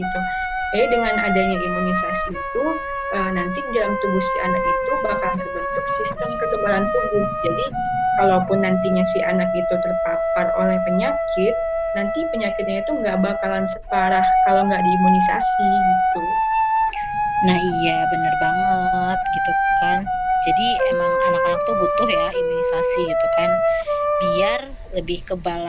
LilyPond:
\new Staff \with { instrumentName = "flute" } { \time 4/4 \tempo 4 = 78 fis''4 f''4 dis''4 cis''4~ | cis''4 c''2 cis''4 | dis''2 fis''4 e''4~ | e''1~ |
e''2 fis''4 gis''4 | fis''4 a''4 gis''4 fis''4~ | fis''4 g''4 fis''4 c''4 | d''4 b'4 e''4 d''4 | }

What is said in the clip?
gitu. Jadi dengan adanya imunisasi itu uh, nanti dalam tubuh si anak itu bakal terbentuk sistem kekebalan tubuh. Jadi kalaupun nantinya si anak itu terpapar oleh penyakit, nanti penyakitnya itu nggak bakalan separah kalau nggak diimunisasi gitu. Nah iya bener banget gitu kan. Jadi emang anak-anak tuh butuh ya imunisasi gitu kan biar lebih kebal